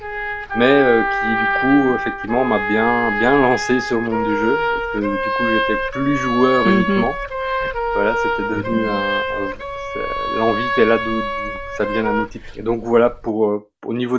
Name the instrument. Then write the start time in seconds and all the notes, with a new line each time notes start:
oboe
0.00 G#4
0.49 G4
2.28 G#4
4.10 A#4
5.02 C5
5.91 C#5
7.29 C5
7.74 A#4
8.63 C5
9.59 C#5
11.81 C5
12.03 A#4